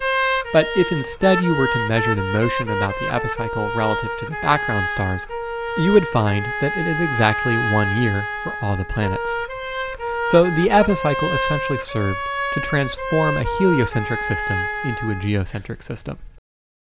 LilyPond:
\new Staff \with { instrumentName = "oboe" } { \time 4/4 \tempo 4 = 125 c''4 ais'4. a'8 ais'4 | a'8 ais'8 c''8 ais'8 c''8 a'8 ais'4~ | ais'4 gis'2 ais'4~ | ais'4 gis'2.~ |
gis'2~ gis'8. ais'4 c''16~ | c''8. ais'4 gis'8 ais'8 c''4~ c''16~ | c''8. cis''2~ cis''16 c''4 | ais'4 gis'2. | }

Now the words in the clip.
But if instead you were to measure the motion about the epicycle relative to the background stars, you would find that it is exactly one year for all the planets. So the epicycle essentially served to transform a heliocentric system into a geocentric system.